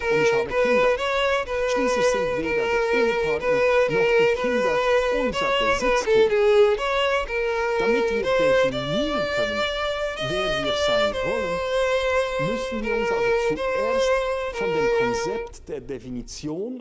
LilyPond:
\new Staff \with { instrumentName = "violin" } { \time 4/4 \tempo 4 = 124 ais'4 b'4 cis''4 b'4~ | b'4 ais'2 b'4 | ais'4 b'2 cis''4 | b'8 a'8 gis'4 cis''4 ais'4~ |
ais'4 c''4 d''2~ | d''4 dis''4 d''4 c''4~ | c''2~ c''8 ais'4. | c''2 ais'2 | }